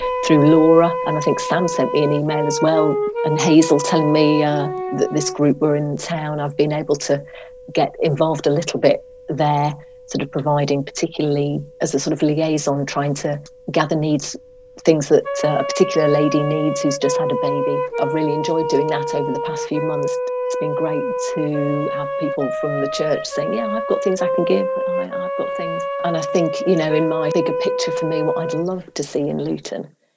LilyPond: \new Staff \with { instrumentName = "saxophone" } { \time 4/4 \tempo 4 = 67 b'2~ b'8 ais'8 gis'8 ais'8 | b'4 fis'4 b'2~ | b'1~ | b'1~ |
b'4 cis''2 b'4 | ais'2 b'2 | cis''4 dis''4 cis''4 c''4 | cis''2 b'2 | }